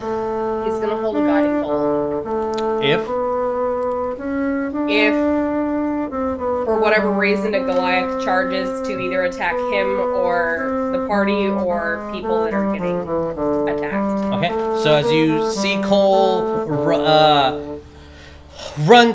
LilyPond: \new Staff \with { instrumentName = "bassoon" } { \time 4/4 \tempo 4 = 108 a2 d'4 d4 | a4. b2 cis'8~ | cis'8 d'2~ d'8 c'8 b8 | a8 g4 c'2~ c'8~ |
c'4 b2 c'4 | g4 gis4 a8 g8 f8 e8 | d4 g4 a4 ais8 a8 | g4 a4 d2 | }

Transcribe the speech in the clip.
He's gonna hold a guiding bolt. If If, for whatever reason, a Goliath charges to either attack him or the party or people that are getting attacked. Okay, so as you see Coal uh, run